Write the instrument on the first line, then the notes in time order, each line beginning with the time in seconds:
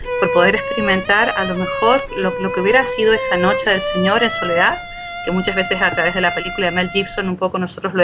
violin
0.04 B4
0.52 C#5
1.05 D#5
1.55 C#5
2.08 B4
3.13 C5
3.68 D5
4.17 E5
4.71 F5